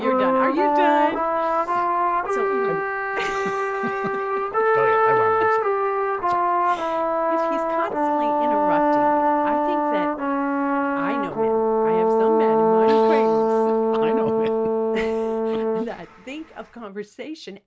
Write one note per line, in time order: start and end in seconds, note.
0.00 0.55 C4
0.55 1.12 D4
1.14 1.67 E4
1.67 2.24 F4
2.25 4.51 G4
4.53 5.62 A4
5.62 6.19 G4
6.22 6.77 F4
6.77 7.90 E4
7.91 10.17 D4
10.17 11.31 C#4
11.34 15.87 A3